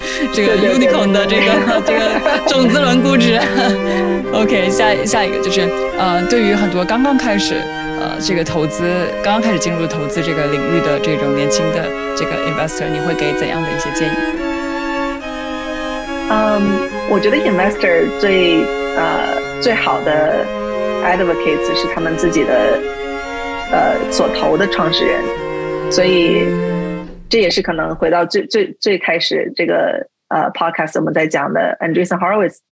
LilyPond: <<
  \new Staff \with { instrumentName = "violin" } { \time 4/4 \tempo 4 = 71 dis''4 d''4 dis''4 d''4~ | d''4 c''4 dis''4 f''4 | g''2 dis''2 | e''4 dis''4 e''4 fis''4 |
gis''4 a''4 gis''2~ | gis''4 f''2. | dis''4 cis''4 dis''4 f''4~ | f''8 dis''8 cis''4 c''2 | }
  \new Staff \with { instrumentName = "violin" } { \time 4/4 c''4. b'8 c''2 | b'4 g'4 c''4. ais'8~ | ais'2 c''2 | cis''4 c''4 cis''4 b'4~ |
b'4 cis''4 dis''4 cis''4 | c''4 cis''2. | c''4 ais'4 gis'4. ais'8 | c''4 ais'2 a'4 | }
  \new Staff \with { instrumentName = "viola" } { \time 4/4 g'2. gis'4 | g'8 f'8 dis'4 g'4 f'4 | dis'2. gis'4~ | gis'2. fis'4 |
e'2 dis'4 e'8 fis'8 | gis'1~ | gis'8 fis'8 f'4 dis'4 cis'4 | c'4 f'4 fis'4 f'8 dis'8 | }
  \new Staff \with { instrumentName = "cello" } { \time 4/4 c'4 g4 c'4 f4 | g4 c4 c'4 d'4 | dis'4 dis4 gis2 | cis'4 gis4 cis'4 dis'4 |
e'8 dis'8 cis'4 c'4 cis'4 | gis4 cis'2 cis4 | gis4 ais4 c'4 cis'4 | a4 ais4 dis4 f4 | }
>>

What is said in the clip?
这个 unicorn 的这个 这个种子轮估值。OK，下下一个就是呃，对于很多刚刚开始呃这个投资刚刚开始进入投资这个领域的这种年轻的这个 investor，你会给怎样的一些建议？嗯，我觉得 investor 最呃最好的。Advocates 是他们自己的 呃所投的创始人，所以 这也是可能回到最最最开始这个呃 Podcast 我们在讲的 Andreessen Horowitz